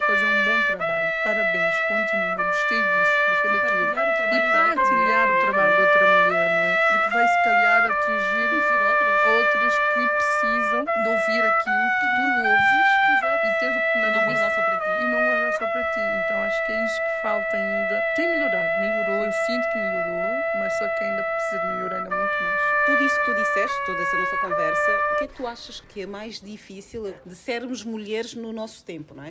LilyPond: \new Staff \with { instrumentName = "trumpet" } { \time 4/4 \tempo 4 = 76 d''4 e''2 d''4~ | d''4 e''4 c''4 d''4 | e''4 f''4 d''2~ | d''4.~ d''16 e''4 fis''4 g''16~ |
g''8. e''2 dis''4 e''16~ | e''1~ | e''1 | d''2 cis''4 d''4 | }